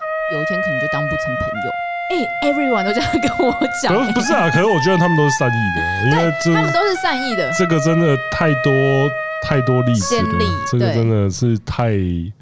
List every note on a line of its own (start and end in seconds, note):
0.00 1.54 D#5
1.54 3.85 F5
3.87 4.23 F#5
4.23 4.62 G#5
4.66 5.40 A5
5.40 6.16 G#5
6.16 6.93 E5
6.94 7.30 F#5
7.30 7.69 E5
7.69 9.99 D#5
10.00 10.77 C#5